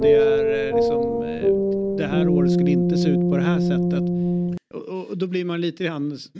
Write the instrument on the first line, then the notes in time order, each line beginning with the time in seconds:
tuba
0.00 A3
0.71 A#3
1.41 G3
2.11 F3